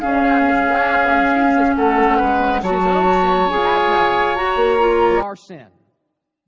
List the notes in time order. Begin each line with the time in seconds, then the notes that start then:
0.00 C#4 G#4 F5
1.75 A3 A4 F#5
2.17 G#3 B4
2.62 F#3 F#4 C#5 A5
3.49 F4 G#4 G#5
4.35 F#4 A#5
4.55 A#3
4.79 F4